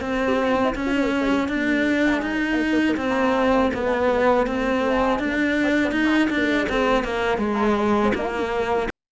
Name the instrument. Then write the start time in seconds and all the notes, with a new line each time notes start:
cello
0.00 C4
0.74 C#4
1.48 D4
2.21 D#4
2.97 C4
3.73 B3
4.46 C4
5.19 D4
5.91 D#4
6.30 D4
6.69 C4
7.04 A#3
7.38 G#3
8.14 A#3